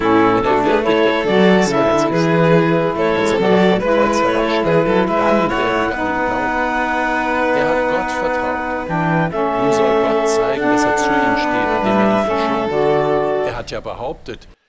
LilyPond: <<
  \new Staff \with { instrumentName = "clarinet" } { \time 4/4 \tempo 4 = 142 a'4. b'8 cis''4 d''4 | e''4 b'2 cis''4 | d''4 b'4 cis''4 b'4 | e''4 fis''2.~ |
fis''1~ | fis''4 g''4 e''2~ | e''4 fis''2. | e''2 d''2 | }
  \new Staff \with { instrumentName = "violin" } { \time 4/4 e'4 fis'8 gis'8 a'2~ | a'4 gis'2 a'4~ | a'4 b'4. a'8 gis'8 a'8 | b'4 cis''4 b'2~ |
b'1~ | b'2 a'2~ | a'2. b'4~ | b'4 a'2. | }
  \new Staff \with { instrumentName = "saxophone" } { \time 4/4 cis'4 d'4 e'4 fis'4 | e'1 | fis'4 e'2.~ | e'2 dis'2~ |
dis'1~ | dis'4 d'4 cis'2~ | cis'4 d'2.~ | d'4 cis'4 fis'2 | }
  \new Staff \with { instrumentName = "cello" } { \time 4/4 a,4 a2 fis4 | cis8 d8 e2 a8 gis8 | fis4 gis4 a4 e8 fis8 | gis4 a4 b2~ |
b1~ | b4 e4 a2~ | a4 d'4 cis'4 b8 a8 | g4 a4 d2 | }
>>